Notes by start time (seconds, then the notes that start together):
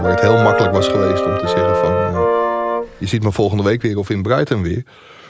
0.00 A#3 A#4 D5 F5
0.40 G#4
0.72 C4 G4 D#5
1.42 F3 A4 C5
2.12 A#3 F4 A#4 D5